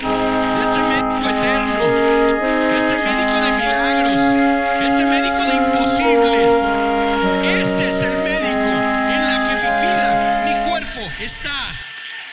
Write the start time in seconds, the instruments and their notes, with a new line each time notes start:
0.00 bassoon G#2, clarinet C4, oboe D#4, flute G#4
1.21 bassoon G#3, oboe G#4, flute D#5
1.78 bassoon A#3, clarinet C#4
2.39 bassoon C4, clarinet D#4
3.01 bassoon G#3, clarinet C4
3.58 clarinet C#4, bassoon C#4, flute F5
5.44 bassoon C4
6.00 bassoon A#3, oboe A#4
6.61 bassoon G#3
7.21 bassoon F#3, flute D#5
8.40 bassoon G#3, clarinet C4, oboe G#4
9.60 bassoon C#3, clarinet G#3, flute F5